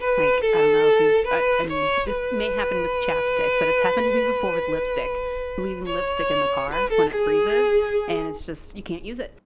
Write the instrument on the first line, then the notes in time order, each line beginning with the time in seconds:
violin
0.00 B4
0.41 A4
1.24 B4
1.69 C#5
2.06 B4
5.85 C#5
6.71 B4
6.89 A4
7.12 G#4